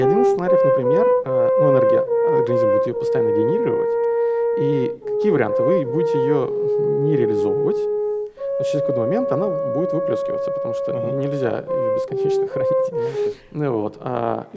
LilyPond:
\new Staff \with { instrumentName = "horn" } { \time 4/4 \tempo 4 = 144 g'4 c''4 b'4 c''4~ | c''4 ais'4 c''4 ais'4~ | ais'1 | gis'4 c''4 ais'4. gis'8~ |
gis'1 | cis''1~ | cis''1 | c''4 g'4 c''4 ais'8 gis'8 | }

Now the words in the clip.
один из сценариев, например, ну, энергия, организм будет ее постоянно генерировать. И какие варианты? Вы будете ее не реализовывать, но через какой-то момент она будет выплескиваться, потому что uh-huh. нельзя ее бесконечно хранить. Uh-huh. Ну, вот. И